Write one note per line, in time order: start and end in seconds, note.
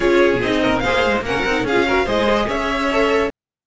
0.00 0.40 C#4
0.00 0.40 F4
0.00 0.61 G#4
0.00 0.40 C#5
0.41 0.82 C4
0.41 0.83 D#4
0.41 0.78 D#5
0.62 0.82 A#4
0.78 1.25 G#4
0.78 1.24 C5
0.78 1.20 F5
0.86 1.05 A#3
1.05 1.21 G#3
1.21 1.41 A#3
1.21 1.47 C#4
1.21 1.65 A#4
1.21 1.66 F#5
1.45 1.62 C4
1.45 1.69 D#4
1.62 2.04 C#4
1.62 1.86 G#4
1.62 2.08 F5
1.70 1.86 F4
1.86 2.05 F#4
1.86 2.04 A#4
2.04 2.47 G#3
2.04 2.88 G#4
2.04 2.46 C5
2.04 2.48 D#5
2.47 3.30 C#4
2.47 3.30 C#5
2.47 3.30 E5
2.92 3.30 A4